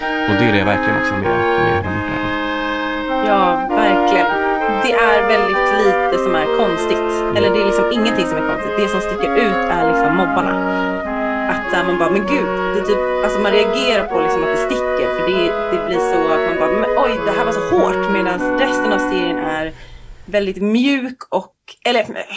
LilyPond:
<<
  \new Staff \with { instrumentName = "flute" } { \time 4/4 \tempo 4 = 98 g''4 gis''4 g''4 gis''4~ | gis''4 g''4 f''4 g''4 | f''4 g''8 f''8 dis''2 | d''4 dis''2 f''4~ |
f''4 dis''2 cis''4~ | cis''4 dis''4 e''4 fis''8 e''8 | dis''4 e''4 fis''8 e''8 dis''4 | cis''2 b'2 | }
  \new Staff \with { instrumentName = "oboe" } { \time 4/4 ais'4 gis'4 cis''4 c''4~ | c''2 ais'4. c''8 | d''2 c''2 | ais'4 gis'8 ais'8 c''4 cis''4 |
f'4 ais'4 gis'2 | ais'4 b'2 cis''4 | b'2 cis''4. b'8~ | b'4 ais'4 fis'2 | }
  \new Staff \with { instrumentName = "clarinet" } { \time 4/4 dis'2 f'4 dis'4~ | dis'2 f'4 g'8 a'8 | ais'8 gis'8 g'2 f'4~ | f'4 dis'4 gis'2 |
cis'2 c'4 f'4 | fis'2 gis'4 fis'4~ | fis'4 gis'4 fis'4. gis'16 a'16 | gis'4 fis'8 e'8 d'2 | }
  \new Staff \with { instrumentName = "bassoon" } { \time 4/4 dis'8 d'8 c'4 ais4 gis4~ | gis4 c'4 d'4 dis'4 | ais4 b4 c'8 ais8 a4 | ais4 c'4 gis4 cis'8 c'8 |
ais8 gis8 fis4 gis4 cis4 | fis4 b4 ais8 gis8 ais4 | b4 gis4 ais4 b4 | e4 fis4 b,2 | }
>>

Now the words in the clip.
Och det är det verkligen också med, med hur de gjort det här. Ja, verkligen. Det är väldigt lite som är konstigt. Mm. Eller det är liksom ingenting som är konstigt. Det som sticker ut är liksom mobbarna att så här, man bara, men gud, det typ, alltså man reagerar på liksom att det sticker för det, det blir så att man bara, men, oj, det här var så hårt medan resten av serien är väldigt mjuk och, eller